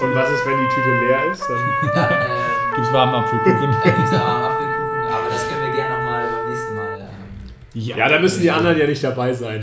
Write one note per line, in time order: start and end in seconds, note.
0.00 0.45 B4
0.45 1.36 C5
1.40 1.85 C#5
1.85 2.28 D5
2.28 2.71 C#5
2.71 7.03 A4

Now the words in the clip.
Und was ist, wenn die Tüte leer ist? Dann Dann ähm, Gibt's warmen Apfelkuchen? äh, dieser Apfelkuchen, aber das können wir gerne nochmal beim nächsten Mal. Ähm, ja, da müssen die anderen ja nicht dabei sein.